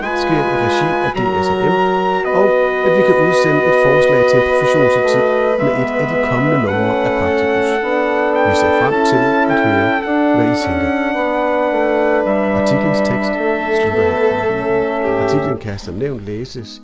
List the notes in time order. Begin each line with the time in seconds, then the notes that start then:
0.00 G#3 F4 B4 G#5
1.12 F#3 F#4 A#4 A#5
2.23 B3 B4 D#5
5.03 A3
5.57 G#3 B3 E5
6.67 A3 C#4 F#5
7.25 A4
7.81 B3 D4
8.34 G5
8.89 C#4 E4 A5
9.49 G5
10.02 D4 F#5
10.59 C#4
11.13 B3 B4
11.71 A3
12.25 G3 E5
13.33 A3 A4
13.91 B3
14.48 C#4
15.02 G4